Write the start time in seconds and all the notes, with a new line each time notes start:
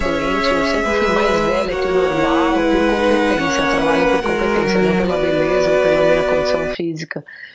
0.00 C#4 G#4 C#5 E5
0.83 G#3 B4
1.69 A#3 F#4 C#5 F#5
2.13 E4
2.52 G#3 B4
2.97 D#4
3.37 A#3 C#4 C#5
3.79 B4
4.21 G#3 F#4 A#4
4.65 F#3
5.06 B3 B4 D5